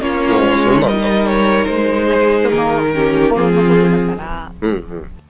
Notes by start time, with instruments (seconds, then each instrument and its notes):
0.00 cello A#3, viola C#4, violin F4 C#5
0.41 cello G#3
0.81 cello G3, viola D#4, violin A#4 D#5
1.26 violin C#5
1.65 cello G#3, violin C5
2.04 violin G#4
2.50 cello D#3, violin A#4
2.93 viola C#4, violin G4
3.34 cello F3, viola C4, violin F4 G#4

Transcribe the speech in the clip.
ああ、そうなんだ。うん、なんか人の心のことだからうんうん。